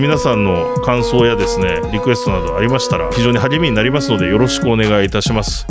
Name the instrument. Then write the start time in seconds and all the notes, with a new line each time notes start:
bassoon
0.00 B3
0.95 A#3
1.90 B3
3.77 C#4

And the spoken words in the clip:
皆さんの感想やですね、リクエストなどありましたら非常に励みになりますのでよろしくお願いいたします。